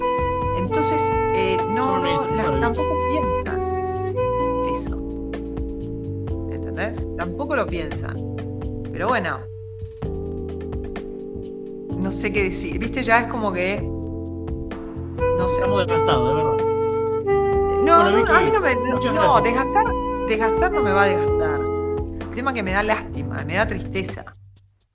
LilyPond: \new Staff \with { instrumentName = "saxophone" } { \time 4/4 \tempo 4 = 87 b'4 a'2. | b'4 fis'4 b'4 a'4~ | a'1~ | a'1~ |
a'1~ | a'2 b'4 a'4~ | a'4 g'4. a'8 b'4~ | b'4. a'8 gis'2 | }